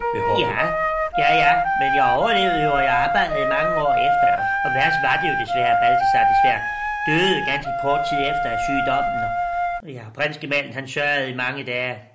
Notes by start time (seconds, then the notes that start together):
0.00 A#4
0.55 D#5
1.12 F5
1.64 G5
2.19 F5
3.27 D#5
3.83 F5
4.37 G5
5.47 F5
6.00 G5
6.52 G#5
7.63 F5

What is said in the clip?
ved hoffet. Ja, ja, ja, men jeg overlevede jo, og jeg arbejdede mange år efter. Ja. Og værst var det jo desværre, at Balthasar desværre døde ganske kort tid efter af sygdommen. Og, ja, prinsgemanden, han sørgede i mange dage.